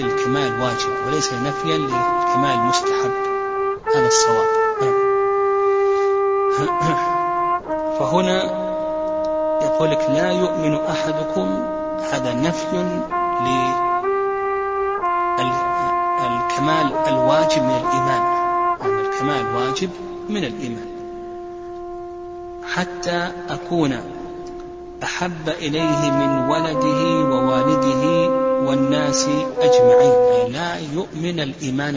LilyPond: \new Staff \with { instrumentName = "trombone" } { \time 4/4 \tempo 4 = 63 g'2 f'4 g'4 | a'4 g'2 f'4 | dis'1~ | dis'4.~ dis'16 f'4 g'4 f'16~ |
f'4.~ f'16 dis'4 f'4 g'16~ | g'8. f'2.~ f'16~ | f'2. e'4 | c'2. b4 | }